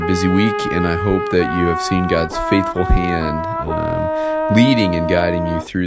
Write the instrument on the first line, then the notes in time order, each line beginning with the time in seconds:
trombone
0.00 G#4
1.38 F#4
2.32 E4
2.76 F#4
3.21 E4
3.69 D#4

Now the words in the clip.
busy week, and I hope that you have seen God's faithful hand um, leading and guiding you through